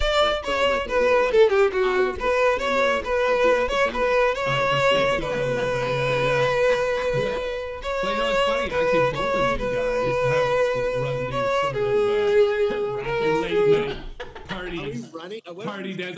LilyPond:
\new Staff \with { instrumentName = "violin" } { \time 4/4 \tempo 4 = 138 d''4 cis''4 b'4 a'8 g'8 | fis'4 b'4 cis''4 b'4~ | b'8 cis''8 b'4 cis''2 | b'1~ |
b'2 cis''2 | b'4 cis''4 b'2~ | b'2 cis''4 gis'4~ | gis'2 ais'4 gis'4 | }